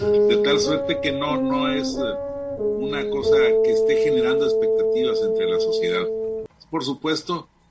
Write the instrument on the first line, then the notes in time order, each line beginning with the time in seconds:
tuba
0.00 G#3
0.64 C#4
1.28 C4
1.95 C#4
2.57 G#3
3.23 A3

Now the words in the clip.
de tal suerte que no, no es eh, una cosa que esté generando expectativas entre la sociedad. Por supuesto,